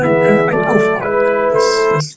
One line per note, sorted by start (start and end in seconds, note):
0.00 0.52 E3
0.00 0.49 B3
0.00 0.53 G#4
0.00 0.51 E5
0.49 1.02 F#3
0.49 0.99 A3
0.49 1.01 A4
0.49 1.00 D5
1.00 1.50 G#3
1.00 2.00 E4
1.00 1.51 B4
1.00 1.75 B4
1.50 2.00 A3
1.50 2.00 C5
1.75 2.00 A4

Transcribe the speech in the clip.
ein, äh, ein Aufatmen. Das, das